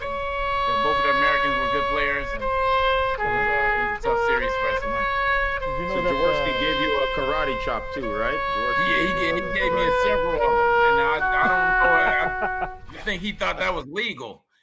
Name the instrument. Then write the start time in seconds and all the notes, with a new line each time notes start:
oboe
0.00 C#5
2.40 C5
3.17 G#4
4.03 A#4
4.40 C5
4.80 C#5
5.60 C5
8.01 C#5
9.59 B4
10.39 A#4
11.19 F#4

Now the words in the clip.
And the, both of the Americans were good players, and it was uh it was a tough series for us to win. Did you know so that Jaworski uh, gave you a karate chop too, right? Jaworski He, he, gave, he gave me karate several of them, and I I don't know. I, I think he thought that was legal,